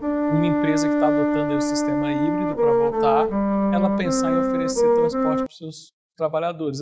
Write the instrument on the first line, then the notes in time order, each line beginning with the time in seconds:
bassoon
0.00 D4
2.56 A#3
2.90 A3
3.29 G3
4.02 C4
4.74 A#3
5.10 C4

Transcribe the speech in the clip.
uma empresa que está adotando o sistema híbrido para voltar, ela pensar em oferecer transporte para os seus trabalhadores.